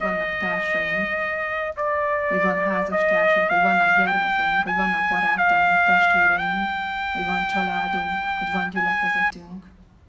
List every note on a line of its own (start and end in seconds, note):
0.00 1.75 D#5
1.76 2.91 D5
2.91 3.49 D#5
3.49 4.06 F5
4.06 4.64 G5
4.66 5.37 G#5
5.37 6.38 F5
6.38 8.71 G5
8.74 9.30 G#5